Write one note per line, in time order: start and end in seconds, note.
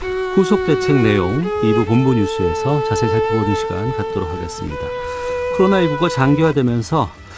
0.01 1.42 F#4
1.42 1.86 G#4
1.86 4.67 A4
4.69 6.53 B4